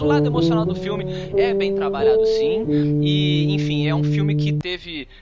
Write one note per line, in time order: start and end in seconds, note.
0.00 0.32 D3
0.33 0.64 E3
0.64 1.30 F#3
1.32 1.98 G3
1.99 2.63 A3
2.63 4.61 D3